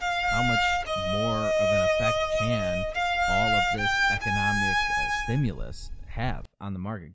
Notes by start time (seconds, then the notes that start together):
0.00 F5
0.86 D#5
2.94 F5
3.77 G5
4.20 G#5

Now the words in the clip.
how much more of an effect can all of this economic uh, stimulus have on the market?